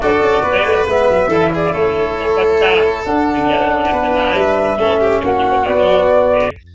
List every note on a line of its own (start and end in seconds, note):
0.00 0.20 D4
0.00 0.87 F#4
0.00 0.42 A4
0.00 0.86 D5
0.20 0.42 C#4
0.42 0.64 B3
0.42 1.28 B4
0.64 0.86 A3
0.87 1.09 G#3
0.87 1.31 B3
0.87 1.54 E5
1.10 1.28 F#3
1.28 1.71 E3
1.28 3.06 E4
1.28 1.49 A4
1.53 1.72 G#4
1.53 1.73 D5
1.72 3.04 A3
1.72 3.89 A4
1.72 3.03 C#5
3.04 3.47 D4
3.04 4.79 D4
3.04 4.34 F#5
3.47 3.90 C#4
3.91 4.33 B3
3.91 4.78 B4
4.33 4.77 G3
4.33 5.21 E5
4.78 5.21 A3
4.78 5.65 C#4
4.78 5.00 A4
5.00 5.22 G4
5.23 5.66 A#3
5.23 6.51 F#4
5.23 5.65 F#5
5.65 6.51 B3
5.65 6.51 D5